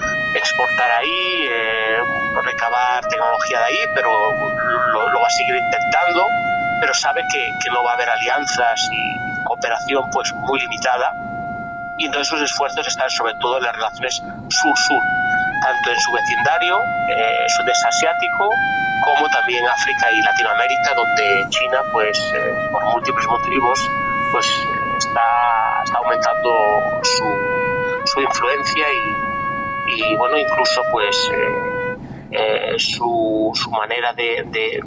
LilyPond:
\new Staff \with { instrumentName = "trumpet" } { \time 4/4 \tempo 4 = 60 dis''4 cis''2 dis''4~ | dis''4 f''2 fis''4~ | fis''4. f''2~ f''8~ | f''2~ f''8 fis''4 gis''8~ |
gis''8 f''2 g''4 gis''8 | g''8 f''4 dis''4. cis''4~ | cis''2 dis''4 b'4 | cis''2 dis''4 b'4 | }